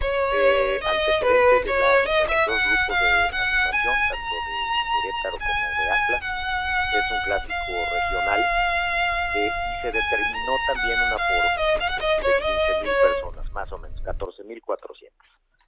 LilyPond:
\new Staff \with { instrumentName = "violin" } { \time 4/4 \tempo 4 = 145 cis''2 dis''4 b'4 | cis''4 dis''8 e''8 fis''4 f''4 | fis''4 gis''4 ais''2~ | ais''4 gis''2 fis''4~ |
fis''2 f''2~ | f''1 | gis''4 ais''4 fis''4 f''4 | dis''8 f''16 fis''16 dis''8 cis''8 dis''4 cis''4 | }